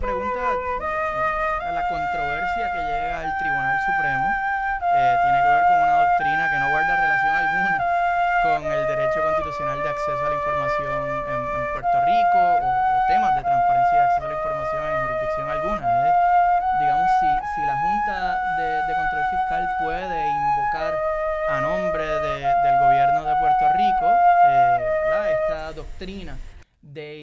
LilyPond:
\new Staff \with { instrumentName = "flute" } { \time 4/4 \tempo 4 = 75 b'4 dis''4 f''2 | g''2 f''4.~ f''16 g''16~ | g''4.~ g''16 f''4 dis''4 d''16~ | d''2~ d''8. f''4 fis''16~ |
fis''8. f''4 dis''2 f''16~ | f''8. fis''4 gis''4 fis''4~ fis''16~ | fis''4 gis''4 dis''2 | f''4 fis''4 f''4 dis''4 | }